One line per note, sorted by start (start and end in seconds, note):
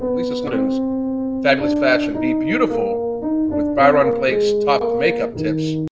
0.00 0.51 B3
0.51 1.59 C4
1.59 2.13 D4
2.14 2.68 D#4
2.69 3.22 A#3
3.22 3.48 D#4
3.51 3.77 D4
3.78 4.00 C4
4.00 4.27 A#3
4.29 4.79 G#3
4.79 5.33 A#3
5.35 5.88 D#3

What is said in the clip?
Lisa Snowdon's fabulous fashion. Be beautiful with Byron Blake's top makeup tips